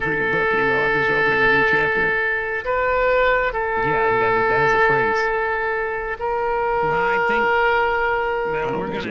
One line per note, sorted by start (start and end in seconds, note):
0.00 2.64 A4
2.65 3.52 B4
3.52 6.17 A4
6.19 9.04 A#4